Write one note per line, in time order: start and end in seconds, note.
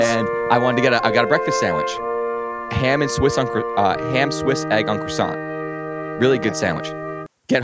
0.00 0.97 A#3
0.00 3.89 F4
0.00 0.99 A#4
0.00 0.98 D5
0.98 1.97 A3
0.98 1.95 C5
1.95 3.90 A#3
1.95 7.26 A#4
1.95 3.90 D5
3.91 7.26 D#3
3.91 7.26 G4
3.91 7.26 D#5